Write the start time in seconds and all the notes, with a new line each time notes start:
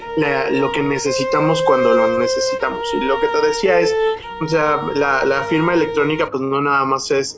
0.00 A#4
1.05 C5
2.59 A#4
3.65 A4
4.22 A#4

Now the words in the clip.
la, lo que necesitamos cuando lo necesitamos. Y lo que te decía es, o sea, la, la firma electrónica pues no nada más es...